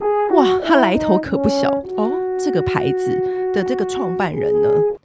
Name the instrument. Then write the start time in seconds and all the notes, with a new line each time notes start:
horn
0.00 G#4
0.30 F#4
0.63 E4
0.92 D#4
1.24 C#4
1.83 F#4
4.32 G#4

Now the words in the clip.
哇，它来头可不小哦！这个牌子的这个创办人呢，